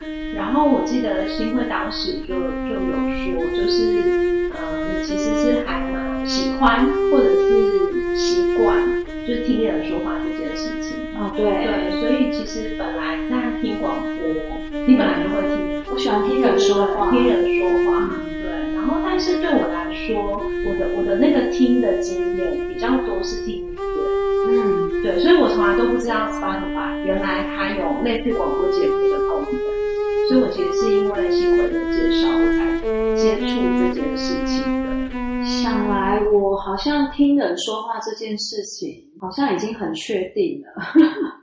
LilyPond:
\new Staff \with { instrumentName = "viola" } { \time 4/4 \tempo 4 = 53 dis'2 c'4 f'4 | dis'8 d'8 c'4 g'4 f'4 | dis'2 d'4 dis'4~ | dis'4 d'4 g'4 f'4 |
dis'2 f'2~ | f'4 g'4 f'4 d'4~ | d'4 g'4 gis'4 g'8 f'8 | e'4 a8 b8 c'4 b4 | }